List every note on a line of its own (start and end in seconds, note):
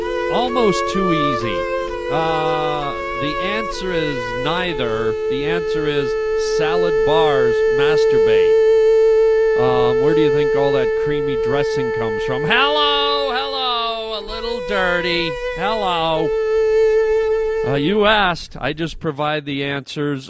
0.00 0.47 B4
0.48 0.92 C#5
0.92 1.39 D5
1.41 1.88 C5
1.88 2.81 B4
2.81 3.72 C#5
3.72 4.66 B4
4.66 14.27 A4
14.28 16.14 B4
16.14 18.01 A4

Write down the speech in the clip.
Almost too easy. Uh, the answer is neither. The answer is salad bars masturbate. Um, where do you think all that creamy dressing comes from? Hello, hello, a little dirty. Hello. Uh, you asked. I just provide the answers.